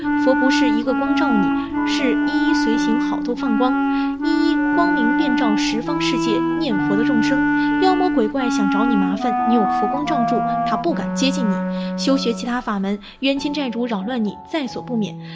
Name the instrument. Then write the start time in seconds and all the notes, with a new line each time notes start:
clarinet
0.00 D4
0.83 C#4
1.70 D4
3.35 C#4
4.17 D4
5.83 E4
6.66 D4
8.34 C#4
9.17 B3
10.03 A#3
10.84 F#3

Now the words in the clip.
佛不是一个光照你，是一一随行，好都放光，一一光明遍照十方世界。念佛的众生，妖魔鬼怪想找你麻烦，你有佛光罩住，他不敢接近你。修学其他法门，冤亲债主扰乱你，在所不免。